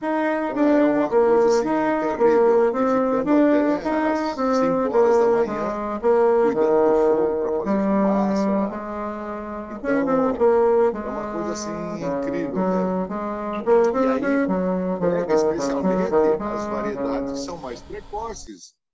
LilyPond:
\new Staff \with { instrumentName = "bassoon" } { \time 4/4 \tempo 4 = 110 dis'4 d'4 ais4 dis'4 | ais4 c'4 d'4 dis'4 | c'4 ais4 gis4 ais4 | dis2 g2 |
gis2 cis'8 c'8 ais4 | gis2 cis4 fis4 | gis4 ais8 c'8 cis'8 fis4 f8 | dis8 cis8 fis8 dis8 gis4 cis4 | }